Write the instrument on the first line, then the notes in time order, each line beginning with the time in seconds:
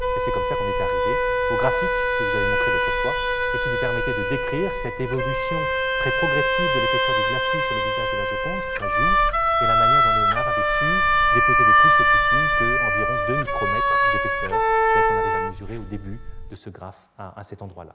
oboe
0.00 B4
5.17 C5
8.81 D5
9.32 E5
10.34 D5
13.45 C#5
14.50 A4